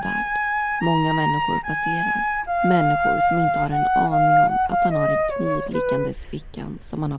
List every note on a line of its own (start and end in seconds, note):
0.00 0.80 G#5
0.80 1.62 A#5
1.63 2.44 G#5
2.46 3.68 F5
3.68 4.09 F#5
4.10 4.47 F5
4.47 4.68 F#5
4.70 4.90 F5
4.90 5.29 D#5
5.29 5.70 C#5
5.72 6.13 B4